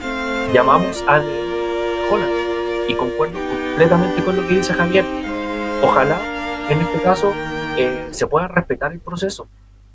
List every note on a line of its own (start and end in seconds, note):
0.00 0.96 A3
0.00 0.93 C4
0.00 0.94 C5
0.00 0.48 F5
0.48 0.94 D#5
0.93 3.34 A#3
0.93 3.32 F4
0.93 3.31 A#4
0.93 3.32 D5
3.31 4.29 B3
3.31 3.81 D#4
3.31 5.21 G4
3.31 5.22 G5
3.82 4.29 D4
4.29 5.24 C4
4.29 6.19 D#4
5.22 6.18 G#3
5.22 6.18 C5
5.22 7.12 F5
6.18 7.13 A#3
6.18 7.14 D4
6.18 8.09 A#4
7.15 8.11 D#3
7.15 8.12 A#3
7.15 8.10 G5